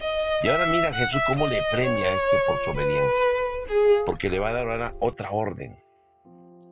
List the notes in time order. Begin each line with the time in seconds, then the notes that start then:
0.00 D#5
0.44 E5
0.92 F#5
1.12 E5
1.37 D#5
1.83 C#5
2.74 B4
3.68 G#4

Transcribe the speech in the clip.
Y ahora mira Jesús cómo le premia a este por su obediencia porque le va a dar ahora otra orden.